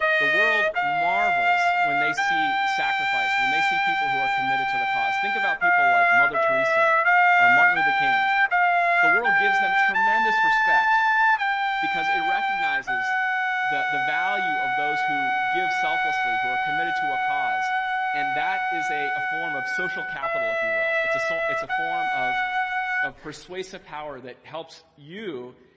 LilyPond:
\new Staff \with { instrumentName = "trumpet" } { \time 4/4 \tempo 4 = 83 dis''4 f''2 g''4~ | g''2.~ g''8. f''16~ | f''8. e''4 f''4 g''4 f''16~ | f''8. g''4 a''2 g''16~ |
g''4.~ g''16 fis''2~ fis''16~ | fis''1~ | fis''1 | e''2 fis''2 | }